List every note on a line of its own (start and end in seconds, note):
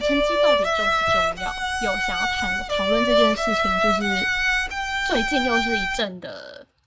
0.00 0.64 D5
0.64 1.31 E5
1.36 2.69 F#5
2.69 3.36 D5
3.36 4.01 E5
4.01 4.68 F#5
4.70 6.02 G5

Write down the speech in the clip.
成绩到底重不重要？有想要谈讨论这件事情，就是最近又是一阵的